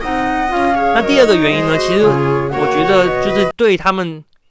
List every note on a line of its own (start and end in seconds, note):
0.00 0.51 C4
0.00 0.48 D#4
0.00 0.74 D#5
0.00 0.52 F#5
0.48 0.98 C#4
0.48 0.73 F4
0.48 1.01 F5
0.74 1.00 G#4
0.74 1.49 C#5
0.98 1.48 F#3
0.98 1.25 A#4
0.98 2.00 D#5
1.25 1.50 D#4
1.50 2.02 G#3
1.50 1.73 G#4
1.50 2.00 C5
1.73 1.98 F#4
2.00 2.52 C#3
2.00 2.50 F4
2.00 2.51 G#4
2.00 2.49 C#5
2.49 3.01 A#3
2.49 3.50 F#4
2.49 3.27 C#5
2.49 2.99 F#5
3.01 3.51 B3
3.01 3.51 D#5
3.28 3.51 B4